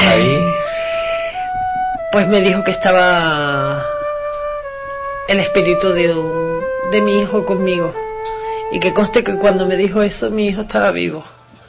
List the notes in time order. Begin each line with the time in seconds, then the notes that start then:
0.00 D5
0.65 E5
1.32 F#5
1.96 E5
3.30 D5
4.62 C#5
5.30 D5
5.95 B4
6.59 C5
7.27 B4
7.59 C5
7.93 A4
9.22 G4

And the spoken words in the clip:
ahí. Pues me dijo que estaba el espíritu de un- de mi hijo conmigo y que conste que cuando me dijo eso mi hijo estaba vivo.